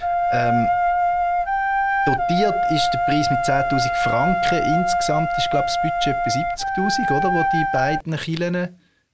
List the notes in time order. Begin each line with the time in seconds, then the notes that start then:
0.00 F5
1.45 G5
2.17 F5
6.58 G5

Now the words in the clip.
Ähm, dotiert ist der Preis mit 10'000 Franken. Insgesamt ist, glaube ich, das Budget etwa 70'000, oder, wo die beiden Kirchen